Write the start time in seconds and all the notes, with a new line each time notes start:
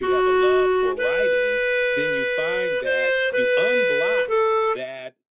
0.01 F#4
0.97 B4
2.84 C5
3.32 B4
4.28 A4